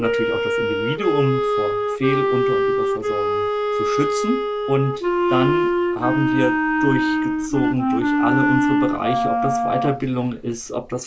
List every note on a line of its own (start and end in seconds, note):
0.00 0.97 A#4
0.97 1.97 G#4
2.00 3.00 G4
3.00 5.00 G#4
5.00 5.98 F4
5.98 7.48 D#4
7.49 7.74 D4
7.75 7.99 C4
7.99 8.99 D4
9.00 10.00 A#3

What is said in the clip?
natürlich auch das Individuum vor Fehl-, Unter- und Überversorgung zu schützen. Und dann haben wir durchgezogen durch alle unsere Bereiche, ob das Weiterbildung ist, ob das